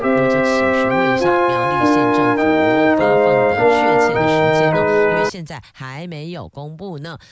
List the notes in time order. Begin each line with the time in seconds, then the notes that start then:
0.00 C4 G4 C5 E5
0.90 G5
1.20 F4 G#5
1.79 D4 A#4
2.37 D#4 G5
2.96 G#3 C5 F5
3.54 A#3 D4 A#4
4.12 D#3 D#4 G5
4.72 G#3 G#4 B4